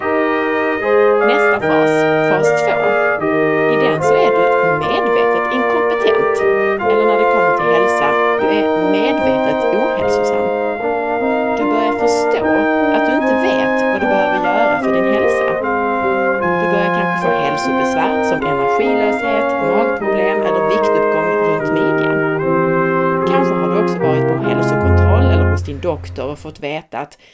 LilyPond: <<
  \new Staff \with { instrumentName = "trumpet" } { \time 4/4 \tempo 4 = 75 dis''4. f''8 g''4 f''4 | dis''4 f''4 d''2 | dis''8 f''4 d''4 g''4.~ | g''8 f''2. g''8~ |
g''8 gis''4 g''8 f''8 dis''4 f''8~ | f''8 gis''4 g''4. f''4~ | f''4 dis''8 cis''8 c''4 ais'4 | c''4 gis'4 g'8 f'4. | }
  \new Staff \with { instrumentName = "horn" } { \time 4/4 ais'4 c''8 d''8 dis''4 d''4 | ais'4 c''4 ais'2~ | ais'8 c''4 ais'2 c''8~ | c''4. ais'2~ ais'8~ |
ais'8 c''4 d''4 c''4.~ | c''4. cis''8 c''8 ais'8 gis'4 | cis''8 c''8 ais'4. gis'8 g'4~ | g'4. f'8 e'4 c'4 | }
  \new Staff \with { instrumentName = "trombone" } { \time 4/4 g'4 gis'4 ais'4. gis'8 | g'4 f'2~ f'8 g'8~ | g'8 f'2 dis'4.~ | dis'4. d'8 dis'8 f'8 d'8 dis'8~ |
dis'4. d'4 g'4 c'8~ | c'8 f'2 dis'8 f'8 dis'8 | cis'4 dis'2. | c'2 ais8 gis4. | }
  \new Staff \with { instrumentName = "tuba" } { \time 4/4 dis'4 gis4 dis4 ais4 | dis4 a4 ais4. a8 | g8 a4 ais4 dis'8 d'8 c'8 | ais8 gis4 ais8 c'8 d'8 ais8 dis'8 |
d'8 c'4 b4 c'8 ais8 gis8 | g8 f4 ais8 c'4 cis'8 c'8 | ais8 gis8 g4 gis4 dis4 | e4 f4 c4 f,4 | }
>>